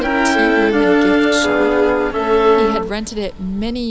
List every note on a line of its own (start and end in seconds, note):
0.00 0.71 C#4
0.00 0.71 E4
0.00 0.34 A#4
0.00 0.72 G5
0.34 1.40 A4
0.71 1.42 D4
0.71 2.13 D4
0.71 2.13 F5
1.42 2.10 B3
1.42 2.12 G#4
2.10 2.81 C#4
2.10 2.82 A4
2.10 2.83 E5
2.17 2.87 A3